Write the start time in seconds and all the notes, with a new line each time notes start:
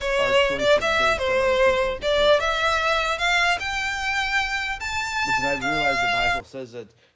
0.00 C#5
0.59 D5
0.81 E5
1.18 C5
2.02 D5
2.40 E5
3.18 F5
3.59 G5
4.80 A5
5.61 F5